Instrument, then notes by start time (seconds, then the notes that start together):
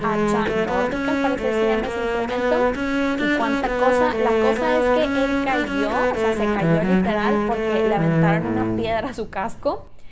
cello
0.00 G#3
0.48 A3
0.68 B3
0.92 C#4
1.38 A3
1.84 A#3
2.29 B3
2.75 C#4
3.18 D4
3.41 C#4
3.66 B3
4.11 A3
4.56 B3
5.02 C#4
5.51 D4
5.67 C#4
5.92 B3
6.14 A3
6.36 G#3
6.60 E3
6.81 F#3
7.06 G#3
7.52 A3
7.96 E3
8.41 A2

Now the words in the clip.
hacha nórdica, al parecer se llama ese instrumento. Y cuánta cosa, la cosa es que él cayó, o sea, se cayó literal porque le aventaron una piedra a su casco